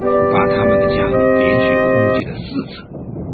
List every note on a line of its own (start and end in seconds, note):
0.00 1.12 B3
0.00 2.20 G4
0.00 1.09 D5
0.00 1.12 D5
1.09 2.20 C4
1.09 2.20 C5
1.09 2.20 D#5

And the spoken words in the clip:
把他们的家连续轰击了四次。